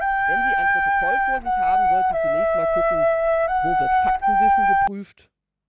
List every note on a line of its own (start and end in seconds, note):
0.00 1.40 G5
1.43 2.12 F#5
2.12 3.47 E5
3.47 4.17 F#5
4.21 4.87 G5